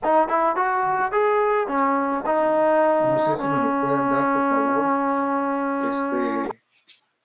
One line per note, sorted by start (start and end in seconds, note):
0.03 0.28 D#4
0.28 0.56 E4
0.56 1.12 F#4
1.12 1.67 G#4
1.67 2.24 C#4
2.26 3.38 D#4
3.38 6.49 C#4